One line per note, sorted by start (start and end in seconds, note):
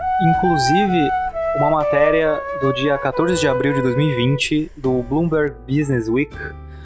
0.00 0.42 F#5
0.42 0.86 G5
0.86 1.31 F#5
1.32 1.77 E5
1.78 2.22 D5
2.23 3.11 C#5
3.11 4.45 B4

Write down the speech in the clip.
Inclusive, uma matéria do dia 14 de abril de 2020 do Bloomberg Business Week.